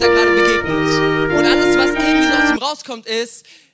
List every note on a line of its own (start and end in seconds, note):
0.00 0.64 A#3
0.00 0.63 F4
0.00 2.56 A#4
0.00 0.64 D5
0.64 1.28 D#3
0.64 1.29 G4
0.64 1.28 D#5
1.28 1.95 D4
1.28 1.93 F4
1.28 1.93 F5
1.93 2.25 D#4
1.93 2.56 D#4
1.93 2.56 G5
2.26 2.56 D4